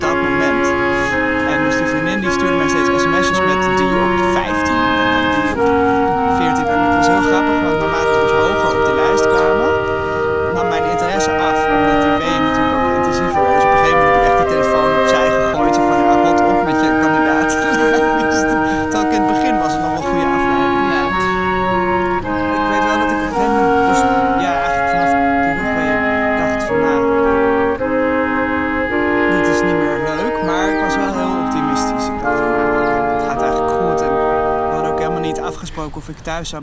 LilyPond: <<
  \new Staff \with { instrumentName = "flute" } { \time 4/4 \tempo 4 = 54 cis''4 gis''2 ais''4 | gis''4 fis''4 f''8 dis''4.~ | dis''4. f''8 g''4 gis''4 | g''8 f''8 dis''4 f''4 g''4~ |
g''4 fis''4 gis''4 ais''4 | gis''4 fis''4 f''4 dis''4 | cis''4 c''4 ais'2 | gis'2 g'2 | }
  \new Staff \with { instrumentName = "oboe" } { \time 4/4 gis'2 cis''2 | c''4 ais'2.~ | ais'2 dis''2 | d''4 c''4 ais'2~ |
ais'2 cis''2 | c''4 ais'4 gis'2~ | gis'8 g'8 gis'2~ gis'8 g'8 | dis'4 f'4 dis'2 | }
  \new Staff \with { instrumentName = "clarinet" } { \time 4/4 f'4 dis'4 f'4 fis'8 f'8 | dis'4 cis'8 c'8 d'4 g'4~ | g'4. gis'8 ais'4 dis'8 f'8 | g'2 f'4 dis'4~ |
dis'2 f'4 fis'8 f'8 | dis'4 cis'2 c'4 | cis'4 dis'4 f'4 dis'8. cis'16 | c'4 ais2. | }
  \new Staff \with { instrumentName = "bassoon" } { \time 4/4 cis'4 c'4 cis'4 fis4 | gis4 ais2 dis4~ | dis2 dis'8 d'8 c'4 | b4 c'4 d'4 dis'4 |
dis4 dis'4 cis'4 fis4 | gis4 ais8 c'8 cis'4 gis4 | ais4 c'4 d'4 dis'4 | gis4 d4 dis2 | }
>>